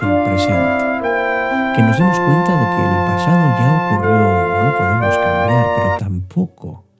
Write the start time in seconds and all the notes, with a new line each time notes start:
0.00 D4 F4 D5 F5
0.50 C4 E4
0.99 A#3 C5 G5
1.50 C4
1.99 F3 F4 A5
4.00 A3 F5
4.99 A#3 D5 G5
5.48 A#5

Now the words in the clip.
el presente, que nos demos cuenta de que el pasado ya ocurrió y no lo podemos cambiar, pero tampoco